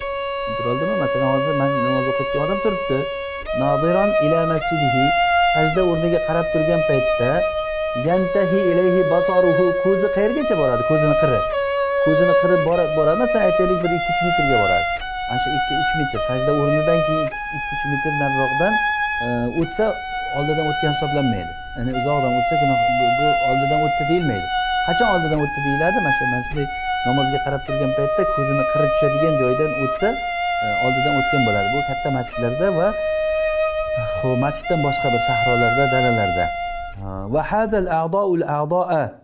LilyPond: \new Staff \with { instrumentName = "violin" } { \time 4/4 \tempo 4 = 52 cis''2. dis''4 | f''4 dis''2 cis''4~ | cis''4 dis''4 cis''4 dis''4 | f''4 fis''4 dis''4 gis''4~ |
gis''4 fis''2 f''4~ | f''4 fis''4 gis''4 fis''4 | dis''2 f''2 | dis''2 f''2 | }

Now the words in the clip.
Tushuntira oldimi masalan hozir man namoz o'qiyotgan odam turibdi. Nodiron ila masjidihi sajda o'rniga qarab turgan paytda yantahi ilayhi basoruhu ko'zi qayergacha boradi? Ko'zini qiri ko'zini qirib boradi masalan aytaylik bir ikki uch metrga boradi. Ana shu ikki uch metr. Sajda o'rnidan keyin ikki uch metr nariroqdan e, o'tsa oldidan o'tgan hisoblanmaydi. Ya'ni uzoqdan o'tsa gunoh bu oldidan o'tdi deyilmaydi. Qachon oldidan o'tdi deyiladi? Mana shu mana shunday namozga qarab turgan paytda ko'zini qiri tushadigan joydan o'tsa e, oldidan o'tgan bo'ladi. Bu katta masjidlarda va e, masjiddan boshqa bir sahrolarda dalalarda.